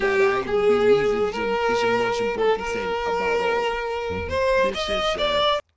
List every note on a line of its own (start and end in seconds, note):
0.00 0.43 G4
0.47 1.32 G#4
1.32 2.37 A#4
2.37 2.58 A4
2.59 4.29 A#4
4.29 4.72 C5
4.74 5.17 D#5
5.18 5.60 D5